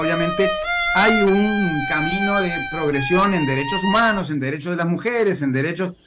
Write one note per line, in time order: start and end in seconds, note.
0.00 0.63 D#5
0.63 1.26 F5
1.26 2.89 G5
2.93 3.23 G#5
3.23 4.21 A#5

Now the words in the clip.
Obviamente hay un camino de progresión en derechos humanos, en derechos de las mujeres, en derechos,